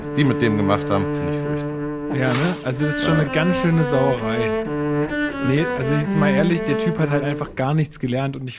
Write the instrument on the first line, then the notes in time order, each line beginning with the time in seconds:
cello
0.00 D3
2.79 D4
3.26 C4
3.70 B3
4.19 A3
4.65 D3
5.09 D4
5.32 C#4
5.58 B3
5.81 A3
6.05 G3
6.53 A3
6.96 D3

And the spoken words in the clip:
Was die mit dem gemacht haben, finde ich furchtbar. Ja, ne? Also das ist schon Ja, eine ganz schöne Sauerei. Nee, also jetzt mal ehrlich, der Typ hat halt einfach gar nichts gelernt und ich